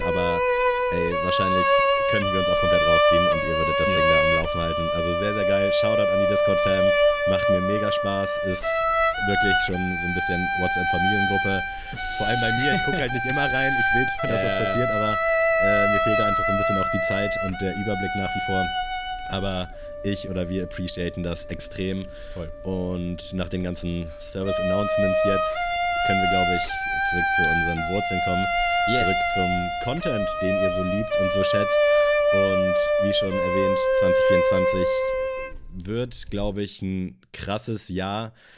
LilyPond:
\new Staff \with { instrumentName = "violin" } { \time 4/4 \tempo 4 = 54 b'4 cis''4 d''4 cis''4 | d''2.~ d''8. e''16~ | e''16 fis''8 g''2 fis''4 g''16~ | g''8. e''2. fis''16~ |
fis''4.~ fis''16 d''2~ d''16~ | d''2 dis''4 f''4 | g''4 f''2 dis''4 | d''2 c''2 | }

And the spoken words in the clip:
Aber ey, wahrscheinlich könnten wir uns auch komplett rausziehen und ihr würdet das ja. Ding da am Laufen halten. Also sehr, sehr geil. Shoutout an die Discord-Fam. Macht mir mega Spaß. Ist wirklich schon so ein bisschen WhatsApp-Familiengruppe. Vor allem bei mir, ich gucke halt nicht immer rein, ich sehe zwar, dass ja, das passiert, aber äh, mir fehlt da einfach so ein bisschen auch die Zeit und der Überblick nach wie vor. Aber ich oder wir appreciaten das extrem. Voll. Und nach den ganzen Service-Announcements jetzt können wir, glaube ich, zurück zu unseren Wurzeln kommen. Yes. Zurück zum Content, den ihr so liebt und so schätzt. Und wie schon erwähnt, 2024 wird, glaube ich, ein krasses Jahr.